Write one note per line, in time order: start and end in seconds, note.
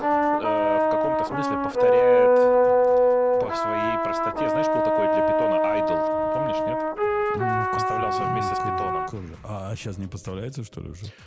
0.00 0.42 D4
0.42 1.29 D#4
1.31 1.73 C#4
1.73 3.47 B3
3.48 4.35 E4
4.35 6.96 D#4
6.97 7.39 G#4
7.39 9.13 F#4